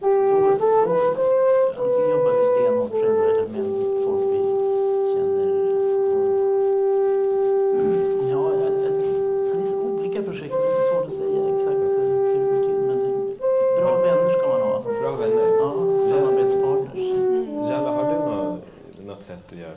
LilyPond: \new Staff \with { instrumentName = "horn" } { \time 4/4 \tempo 4 = 103 g'4 a'8 b'8 c''4 b'4~ | b'4 a'4 g'2~ | g'1~ | g'1~ |
g'2 c''4 g'4~ | g'2. c''4~ | c''4. ais'8 a'4 g'4~ | g'4 fis'4 d'2 | }